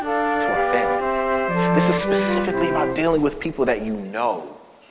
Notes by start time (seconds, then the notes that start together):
0.00 D4 A4 D5 F5
0.51 B3 G4
0.99 C4 C5 E5
1.47 F3 A4 D5
1.99 G3 G4 B4
2.23 F4
2.47 C3 E4 G4 C5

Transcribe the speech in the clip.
to our family. This is specifically about dealing with people that you know